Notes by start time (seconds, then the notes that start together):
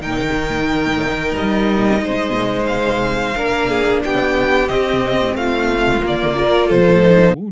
0.00 D#3 D#4 A#4 G5
1.34 G3 D#5
2.01 G#3 C5
2.66 F5
3.35 A#3 D4 A#4
3.69 G#4
4.03 B3 G4 G5
4.68 C4 D#5
5.34 A3 F4 F5
6.01 A#3 D5
6.34 F4 A#4
6.67 F3 A4 C5
7.02 D#4